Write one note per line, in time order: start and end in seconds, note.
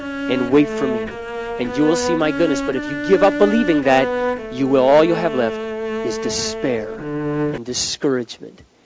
0.00 0.52 C#4
0.52 1.07 A3
1.09 1.64 A#3
1.66 2.20 B3
2.20 2.73 C#4
2.73 3.83 D4
3.83 4.37 B3
4.37 6.99 A3
6.99 7.54 D3